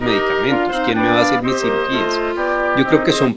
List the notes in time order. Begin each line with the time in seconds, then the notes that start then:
0.00 D#4 G4 A#4 D#5
0.47 D4 F4 F5
0.69 C4 D#4 C5
0.91 B3 D4 D5 G5
1.19 F5
1.41 C4 G4 C5 D#5
1.61 A#3
1.89 A3 F4
2.35 B3 G4 D5
2.83 C4 D#4 D#5
3.06 G#4 C5